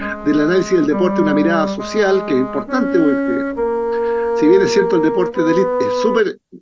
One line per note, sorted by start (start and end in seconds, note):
0.00 0.88 G#3
0.91 1.77 G3
1.77 2.65 G#3
2.66 3.55 C#4
3.56 5.32 A#3
5.33 6.20 B3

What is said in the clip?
del análisis del deporte, una mirada social que es importante porque si bien es cierto el deporte de élite es súper